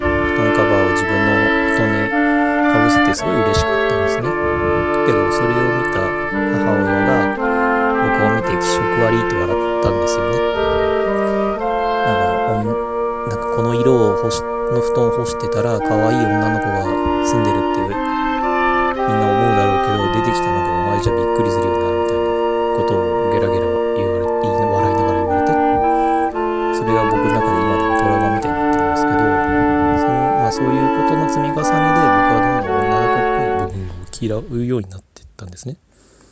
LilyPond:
<<
  \new Staff \with { instrumentName = "flute" } { \time 4/4 \tempo 4 = 57 d''4 e''4 f''4 e''4 | d''2 ais'4 c''4~ | c''4 d''4 dis''4 f''4 | d''2. g''4 |
ais''4 a''4 g''4 a''4 | ais''2. a''4 | g''4 a''4. g''8 fis''4~ | fis''8 g''8 a''4 g''4 fis''4 | }
  \new Staff \with { instrumentName = "oboe" } { \time 4/4 a'2~ a'8 d''8 cis''4 | a'2~ a'8 g'8 f'8 g'8 | a'4 ais'2 c''4 | ais'1~ |
ais'4 c''8 d''8 dis''2 | d''1~ | d''4. cis''16 b'16 cis''4 a'4~ | a'2 d''4 cis''4 | }
  \new Staff \with { instrumentName = "clarinet" } { \time 4/4 f'4 e'4 d'4 a'8 g'8 | f'2 d'4 c'4 | f'2 g'4 f'4~ | f'2. dis'4 |
f'4 dis'8 f'8 g'4 f'4~ | f'2.~ f'8 e'8 | d'8 e'8 f'8 e'16 d'16 e'4 d'4~ | d'4 e'4 d'4 fis'4 | }
  \new Staff \with { instrumentName = "bassoon" } { \time 4/4 d'4 cis'4 d'4 a4 | d2 g4 a4 | f4 ais4 a8 g8 a4 | ais2. dis'4 |
d'4 c'2 f4 | ais1~ | ais4 a2 d4 | d'4 cis'4 b4 a4 | }
>>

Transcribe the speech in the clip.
布団カバーを自分の布団にかぶせてすごい嬉しかったんですね。だけどそれを見た母親が僕を見て気色悪いって笑ったんですよね。なんか、おんなんかこの色を干しの布団を干してたら可愛い女の子が住んでるってみんな思うだろうけど出てきたのがお前じゃびっくりするよなみたいなことをゲラゲラ言われ笑いながら言われて。それが僕の中で今でもトラウマみたいになってるんですけどそん、まあ、そういうことの積み重ねで僕はどんどん女の子っぽい部分を嫌うようになってったんですね。